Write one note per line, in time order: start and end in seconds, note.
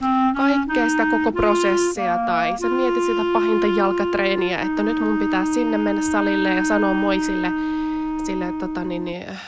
0.01 0.33 C4
0.33 0.66 C#4
0.66 1.31 D#4
1.32 1.95 F4
1.95 2.59 A#3
2.59 4.54 F4
4.57 9.13 D#4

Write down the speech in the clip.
kaikkea sitä koko prosessia tai sä mietit sitä pahinta jalkatreeniä, että nyt mun pitää sinne mennä salille ja sanoa moi sille, tota, niin, niin,